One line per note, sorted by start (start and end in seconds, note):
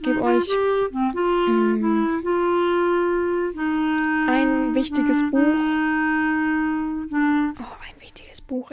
0.00 0.22 D#4
0.22 0.45 F4
0.46 0.90 G4
0.90 1.12 C4
1.13 1.78 F4
1.78 2.22 E4
2.22 3.53 F4
3.53 4.86 D#4
4.88 5.31 D4
5.31 7.08 D#4
7.08 7.53 D4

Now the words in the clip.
gebe euch hm, ein wichtiges Buch. Oh, ein wichtiges Buch.